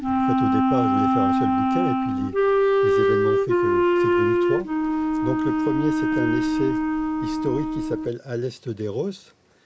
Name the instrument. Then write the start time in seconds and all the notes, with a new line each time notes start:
clarinet
0.00 C4
2.32 G4
3.47 F4
4.64 D#4